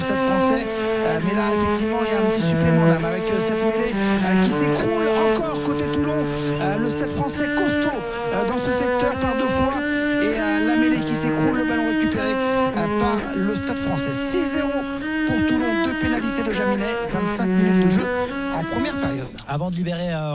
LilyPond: \new Staff \with { instrumentName = "cello" } { \time 4/4 \tempo 4 = 100 c'4 a4 gis4 a4 | e4 a4. g8 fis8 d8 | a4 d2.~ | d16 d'4 ais4 b4 c'8.~ |
c'16 d'4 dis'4 dis4 dis'8.~ | dis'16 c'4 gis8. cis'2~ | cis'4 dis'4 e'8 dis'8 cis'8 b8 | ais8 gis8 fis4 b8 cis'8 e'8 cis'8 | }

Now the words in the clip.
Stade Français. Euh, mais là effectivement il y a un petit supplément d'âme avec euh, cette mêlée euh, qui s'écroule encore côté Toulon. Le Stade Français costaud dans ce secteur par deux fois et la mêlée qui s'écroule, le ballon récupéré par le Stade Français. 6-0 pour Toulon, deux pénalités de Jaminet, 25 minutes de jeu en première période. Avant de libérer euh,